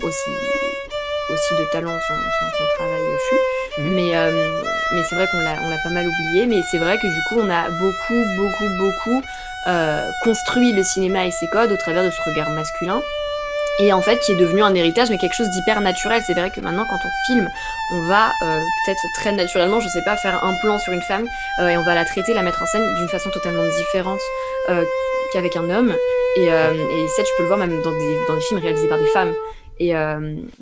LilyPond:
\new Staff \with { instrumentName = "violin" } { \time 4/4 \tempo 4 = 65 cis''4 d''4 e''8. d''16 c''4 | d''4 e''8 f''8 g''4 fis''4 | e''2 fis''2 | e''2 d''2 |
fis''2 g''4 a''4~ | a''4 f''2 g''4 | e''4 d''4 c''2 | b'4 c''4 b'4 a'4 | }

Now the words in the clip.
aussi, aussi de talent son, son, travail euh, fut. Mmh. Mais, euh, mais c'est vrai qu'on l'a, on l'a pas mal oublié. Mais c'est vrai que du coup, on a beaucoup, beaucoup, beaucoup euh, construit le cinéma et ses codes au travers de ce regard masculin. Et en fait, qui est devenu un héritage, mais quelque chose d'hyper naturel. C'est vrai que maintenant, quand on filme, on va peut-être très naturellement, je ne sais pas, faire un plan sur une femme et on va la traiter, la mettre en scène d'une façon totalement différente qu'avec un homme. Et, et, ça, tu peux le voir même dans des, dans des films réalisés par des femmes. Euh,